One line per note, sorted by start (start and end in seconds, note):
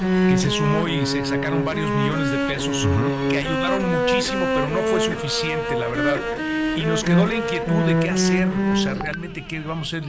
0.00 0.43 F#3
0.45 0.85 G#3
0.85 1.70 C#3
1.72 2.12 G#3
2.12 2.55 C#4
2.57 3.42 C#3
3.44 3.80 C4
3.80 4.23 B3
4.27 4.68 C4
4.68 5.11 A3
5.13 5.94 A#3
5.94 6.15 D4
6.18 6.36 A#3
6.36 6.79 D#4
6.82 7.03 A3
7.05 7.26 F3
7.26 7.66 A#3
7.66 8.08 E3
8.08 8.51 F#3
8.53 8.96 G3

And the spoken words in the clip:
que se sumó y se sacaron varios millones de pesos, uh -huh. que ayudaron muchísimo, pero no fue suficiente, la verdad y nos quedó la inquietud de qué hacer, o sea, realmente qué vamos a hacer.